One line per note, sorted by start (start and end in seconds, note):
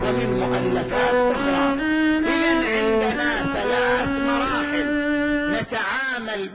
0.00 0.89 B2
0.91 1.35 B3
1.35 1.78 C#4
1.78 2.22 D#4
2.22 2.65 E4
2.65 3.10 A3
3.14 3.36 D4
3.37 3.60 C#4
3.60 4.01 B3
4.01 4.45 C#4
4.49 5.59 D4